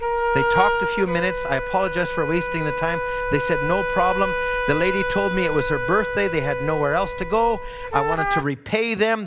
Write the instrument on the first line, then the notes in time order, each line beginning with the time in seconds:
oboe
0.00 A#4
1.07 B4
7.91 A4
8.16 G4